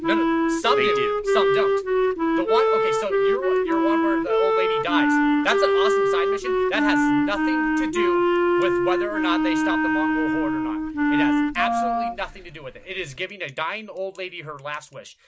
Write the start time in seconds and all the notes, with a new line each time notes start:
0.00 E4
0.63 G#4
1.23 G4
1.83 F#4
2.15 E4
2.44 A4
3.08 G4
3.39 F#4
3.65 E4
4.25 A4
4.86 D4
5.48 G4
6.41 F#4
6.73 D4
7.31 D#4
7.91 F4
9.09 D#4
10.93 D4
11.54 A#3